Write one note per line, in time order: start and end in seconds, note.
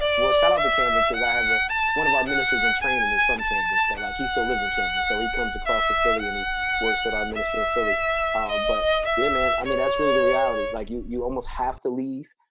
0.00 0.57 D5
0.57 1.13 E5
1.13 1.69 F#5
1.69 2.26 A5
2.26 2.81 F#5
2.81 3.37 G#5
3.38 3.95 A5
3.96 5.65 F#5
5.65 6.19 E5
6.19 7.32 F#5
7.35 8.48 E5
8.48 9.05 D#5
9.05 9.62 E5
9.65 10.78 C#5